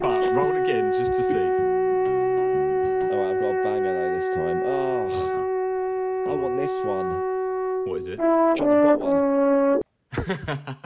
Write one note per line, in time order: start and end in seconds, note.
0.00 8.18 F#4
8.18 8.58 E4
8.59 8.99 D4
9.01 9.81 C#4